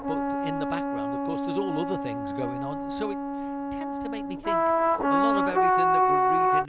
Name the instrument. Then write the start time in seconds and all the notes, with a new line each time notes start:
trombone
0.00 C#4
4.43 E4
5.02 C#4
5.54 F#4